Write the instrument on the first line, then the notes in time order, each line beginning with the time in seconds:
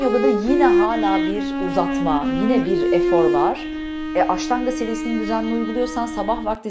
viola
0.00 G#4
0.47 F4
0.89 D#4
1.34 C#4
2.21 C4
2.65 F4
3.56 D#4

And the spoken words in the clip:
yogada yine hala bir uzatma, yine bir efor var. E, Ashtanga serisini düzenli uyguluyorsan sabah vakti